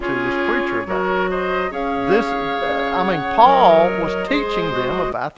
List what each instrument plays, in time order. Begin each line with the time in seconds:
0.00 bassoon C#4, clarinet F4, oboe G#4, flute C#5
0.86 bassoon F#3, clarinet F#4, oboe A#4
1.30 oboe C5, flute D#5
1.69 bassoon C#4, clarinet G#4, oboe C#5, flute F5
2.59 bassoon C#3
2.98 flute F#5
3.42 bassoon F#3, clarinet A#4, flute D#5
4.26 bassoon G#3, clarinet G#4, oboe C5
4.71 clarinet F#4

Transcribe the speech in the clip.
to this preacher about. This, uh, I mean, Paul was teaching them about